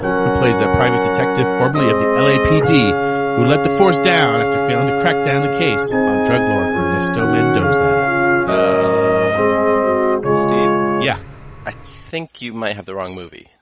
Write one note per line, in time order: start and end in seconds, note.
0.00 1.75 F#3
0.00 1.73 C#4
0.00 1.74 A#4
0.00 1.74 F#5
1.73 2.62 G#3
1.73 2.60 C4
1.73 7.18 G#4
1.73 2.61 D#5
2.63 5.89 C#3
2.63 5.89 C#4
2.63 5.89 F5
5.89 6.74 C4
5.89 6.73 D#4
5.89 7.18 G#5
6.73 7.17 F3
6.73 9.34 C#4
7.18 7.62 D#3
7.18 7.61 F#4
7.18 7.61 F#5
7.61 8.45 C#3
7.61 8.04 G#4
7.61 8.47 F5
8.06 8.49 F4
8.45 9.32 F#3
8.45 9.35 A#4
8.45 10.21 D#5
9.35 10.24 G#3
9.35 10.22 C4
9.35 9.79 G#4
9.83 10.23 F#4
10.22 11.11 C#3
10.22 11.09 G#3
10.22 11.10 F4
10.22 11.10 C#5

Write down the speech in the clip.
who plays a private detective formerly of the LAPD, who let the force down after failing to crack down the case on drug lord Ernesto Mendoza. Um, Um, Steve, Yeah. I think you might have the wrong movie.